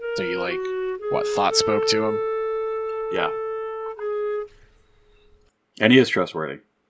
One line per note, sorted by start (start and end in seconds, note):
0.00 0.47 A#4
0.47 0.97 F#4
0.98 1.47 G#4
1.47 3.97 A4
3.97 4.47 G#4